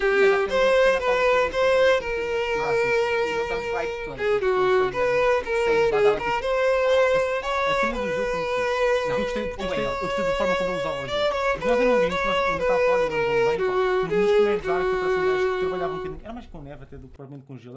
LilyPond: \new Staff \with { instrumentName = "violin" } { \time 4/4 \tempo 4 = 119 g'4 c''4 b'4 c''4 | ais'1~ | ais'16 gis'8 fis'4 b'4 ais'4 gis'16~ | gis'16 ais'8 c''2 cis''4 b'16~ |
b'2. cis''4~ | cis''2 d''8 cis''8 b'4 | cis''4 b'4 ais'4 fis'4 | gis'4 fis'2. | }